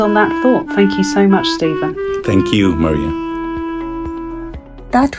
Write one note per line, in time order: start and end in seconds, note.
0.01 0.65 E4
0.65 1.27 D4
1.27 1.59 E4
1.60 1.92 F#4
1.93 2.23 G4
2.23 2.55 F4
2.60 4.53 E4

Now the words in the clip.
on that thought. Thank you so much, Steven. Thank you, Maria. That